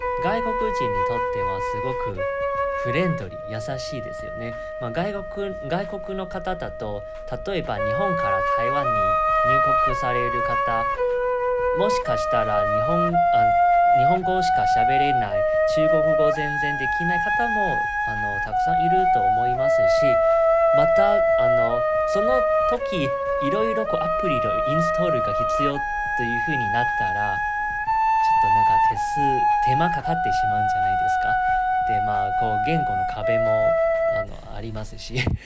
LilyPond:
\new Staff \with { instrumentName = "flute" } { \time 4/4 \tempo 4 = 56 b'2 cis''4 dis''4~ | dis''2.~ dis''16 cis''8.~ | cis''16 dis''4 cis''4 b'4 dis''8.~ | dis''16 f''4 fis''4 dis''4 gis''8.~ |
gis''4~ gis''16 fis''4 e''4.~ e''16~ | e''16 dis''4 cis''4 dis''4.~ dis''16 | gis''2 a''4 gis''4 | fis''2. e''4 | }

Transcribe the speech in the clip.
外国人にとってはすごくフレンドリー、優しいですよね。まあ、外国外国の方だと、例えば日本から台湾に入国される方、もしかしたら日本あ日本語しか喋れない、中国語全然できない方もあのたくさんいると思いますし、また、あの、その時、いろいろアプリのインストールが必要というふうになったら、ちょっとなんか手数、手間かかってしまうんじゃないですか。でまあこう言語の壁もあのありますし